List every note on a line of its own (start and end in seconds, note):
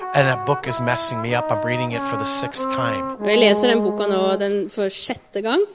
0.00 0.63 F#4
0.65 1.28 E4
1.29 1.90 D#4
1.90 2.53 C#4
2.54 3.17 C4
3.17 4.44 G#3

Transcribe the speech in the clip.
And that book is messing me up. I'm reading it for the sixth time. Og Jeg leser den boka nå den for sjette gang.